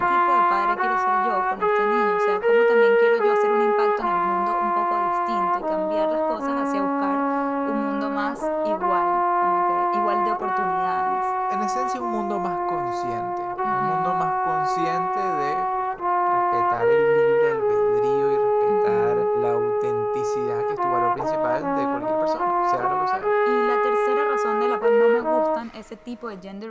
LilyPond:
\new Staff \with { instrumentName = "trombone" } { \time 4/4 \tempo 4 = 75 f'4 fis'4 gis'4 ais'4 | gis'4 f'2 dis'4 | cis'2~ cis'8 dis'8 f'4~ | f'4 fis'2 f'4~ |
f'4 fis'2. | f'4 ais'4 gis'2~ | gis'2 f'8 dis'8 cis'8 dis'8 | f'8 fis'8 gis'2 ais'8 dis'8 | }